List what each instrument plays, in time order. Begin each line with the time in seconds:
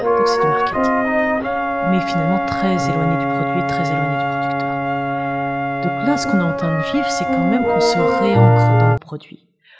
0.00 tuba A#3, trombone F4, horn A#4, trumpet C#5
0.37 trombone F#4
0.72 tuba C4, trombone F4, horn G#4, trumpet D#5
1.05 trombone D#4
1.41 trombone C#4, tuba C#4, trumpet F5
2.78 tuba C#3
6.24 tuba C#4
6.60 trumpet D#5
6.93 trumpet F5
7.26 tuba C4
7.62 tuba A#3, trombone D#4, horn A#4
7.96 trombone C4
8.33 tuba A#2, trombone D4
8.68 horn G#4